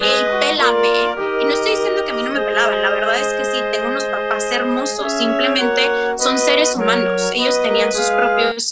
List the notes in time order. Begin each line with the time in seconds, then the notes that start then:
0.00 G#3 G#4 B4 D#5
0.31 F#4
0.58 A#3 F4 A#4 D5
1.16 D#3 G4 D#5
2.32 G#3 G#4 C5
4.97 C#4 C#5 E5
5.56 A#3 F#4 F#5
6.18 B3 B4 D#5
6.75 F#3 A#4 C#5
7.36 B3 B4 D#5
7.67 A#3
7.92 G#3 G#4 F5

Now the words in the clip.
hey, pélame, y no estoy diciendo que a mí no me pelaban, la verdad es que sí, tengo unos papás hermosos, simplemente son seres humanos, ellos tenían sus propios